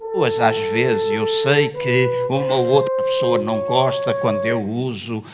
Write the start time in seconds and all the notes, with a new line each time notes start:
0.00 A4
1.74 B4
2.32 C5
3.45 C#5